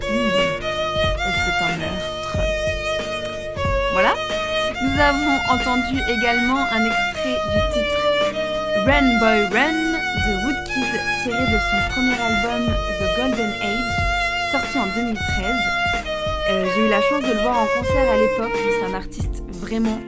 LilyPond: \new Staff \with { instrumentName = "violin" } { \time 4/4 \tempo 4 = 101 cis''4 dis''4 f''4 dis''4~ | dis''2 cis''4 dis''4 | f''2 fis''4 f''4 | dis''4 d''4 dis''4 f''4 |
fis''2 gis''4 f''4 | fis''8 f''8 dis''4. f''4.~ | f''4. fis''8 f''4 dis''4 | cis''4 dis''8 cis''8 c''4 ais'4 | }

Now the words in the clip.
Hmm, C'est un meurtre. Voilà. Nous avons entendu également un extrait du titre Run Boy Run de Woodkid tiré de son premier album The Golden Age sorti en 2013. Euh, J'ai eu la chance de le voir en concert à l'époque. C'est un artiste vraiment,